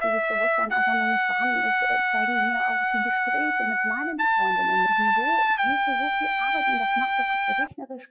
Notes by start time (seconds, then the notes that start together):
0.00 E5
0.69 F#5
4.18 A5
5.57 G5